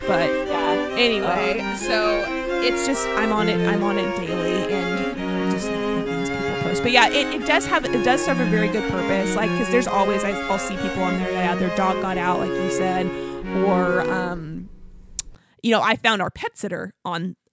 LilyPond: <<
  \new Staff \with { instrumentName = "violin" } { \time 4/4 \tempo 4 = 134 c''4 d''4 dis''4 f''8 g''8 | gis''8 g''4 f''4 e''4 f''8 | dis''8 cis''4 dis''4 f''4 dis''8~ | dis''4. f''2 fis''8~ |
fis''8 f''8 fis''8 gis''2 fis''8 | f''8 fis''8 gis''4 dis''4 f''4 | fis''8 f''8 dis''2 cis''4~ | cis''2 ais'4 b'4 | }
  \new Staff \with { instrumentName = "violin" } { \time 4/4 g'2. gis'8 ais'8 | c''8 cis''8 c''4 ais'4. a'8~ | a'8 ais'4 gis'2 ais'8~ | ais'8 gis'2.~ gis'8~ |
gis'4. cis''4. c''8 ais'8~ | ais'4 cis''4 c''4 cis''4~ | cis''2 c''4 gis'4~ | gis'2 fis'2 | }
  \new Staff \with { instrumentName = "viola" } { \time 4/4 dis'4 d'4 c'2 | f'4 e'8 f'4 g'4 f'8~ | f'4. dis'4 cis'8 c'8 cis'8~ | cis'8 c'4 cis'2 dis'8~ |
dis'8 cis'8 dis'8 f'4 dis'4 cis'8~ | cis'8 dis'8 f'8 fis'8 gis'2 | cis'4 ais'4 gis'8 fis'8 f'4~ | f'2 cis'4 b4 | }
  \new Staff \with { instrumentName = "cello" } { \time 4/4 c'4 b4 c'8 ais8 gis8 g8 | gis8 ais8 c'8 cis'4 c'4 f8~ | f8 ais4 c'4 cis'4 fis8~ | fis8 gis4 cis2 c'8~ |
c'8 cis'4 cis8 dis8 f4 ais8 | gis8 fis8 f8 fis8 gis4 cis'8 c'8 | ais8 gis8 fis4 gis4 cis4~ | cis2 fis4 dis4 | }
>>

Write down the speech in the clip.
But Yeah. anyway, so it's just I'm on it. I'm on it daily, and just yeah, the things people post. But yeah, it, it does have it does serve a very good purpose. Like because there's always I, I'll see people on there. Yeah, their dog got out, like you said, or um, you know, I found our pet sitter on